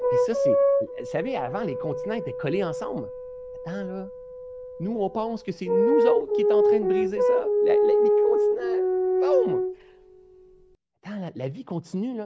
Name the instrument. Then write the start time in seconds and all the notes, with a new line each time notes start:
horn
0.00 B4
0.31 C#5
0.86 B4
5.66 A#4
6.27 G#4
6.81 F#4
7.15 B4
7.42 G#4
8.59 F#4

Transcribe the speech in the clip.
ça, c'est. Vous savez, avant, les continents étaient collés ensemble. Attends, là. Nous, on pense que c'est nous autres qui est en train de briser ça. les continents, boum! La, vie continue.